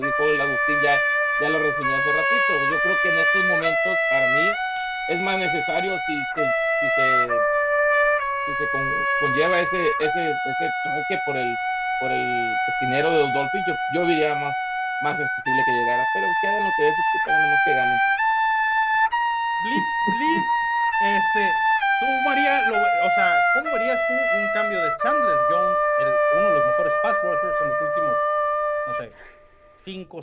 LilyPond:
\new Staff \with { instrumentName = "trumpet" } { \time 4/4 \tempo 4 = 66 d''2 cis''4 d''4 | e''4 fis''2 e''4 | d''4 cis''2 fis''4~ | fis''1~ |
fis''4 a''2 g''4 | a''4 ais''2 a''4 | g''4 f''4 e''4. d''8~ | d''1 | }